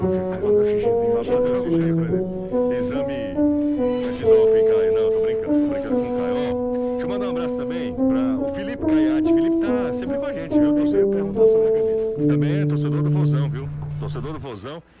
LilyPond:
\new Staff \with { instrumentName = "tuba" } { \time 4/4 \tempo 4 = 143 fis4 gis4 ais4 b4 | e4 fis4 b4 cis'4 | d'4 b4 a2~ | a4 d'8 cis'8 b2~ |
b2. c'4 | cis'4 dis'4 e'4 b4 | cis'4 d'4 g4 a4~ | a4 d2. | }